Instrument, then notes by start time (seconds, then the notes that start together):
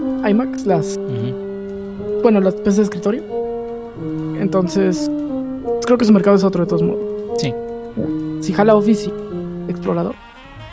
tuba
0.00 C4
0.64 G3
1.98 G#3
3.28 A#3
3.96 D#3
4.63 D#4
4.95 D4
5.28 C4
5.64 A#3
5.98 G#3
6.29 G3
6.65 G#3
7.28 A#3
7.98 D#3
8.64 G#3
9.29 F3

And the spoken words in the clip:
iMacs, las bueno, las PCs de escritorio. Entonces, creo que su mercado es otro de todos modos. Sí. Si jala Office y Explorador,